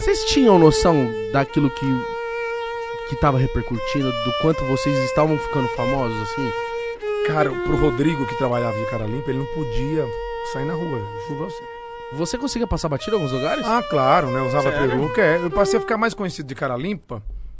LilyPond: \new Staff \with { instrumentName = "violin" } { \time 4/4 \tempo 4 = 120 a'2. ais'4~ | ais'2.~ ais'8 c''8 | d''4 c''4. ais'4 c''8 | ais'2 gis'8. g'16 f'4 |
ais'4 c''4 ais'2~ | ais'1~ | ais'2 dis''4. d''8~ | d''8 c''4 b'16 a'16 b'4 g'4 | }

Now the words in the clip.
Vocês tinham noção daquilo que que tava repercutindo, do quanto vocês estavam ficando famosos assim? Cara, pro Rodrigo, que trabalhava de cara limpa, ele não podia sair na rua, velho. Juro pra você. Você conseguia passar batido em alguns lugares? Ah, claro, né? Usava Sério? peruca. É, eu passei a ficar mais conhecido de cara limpa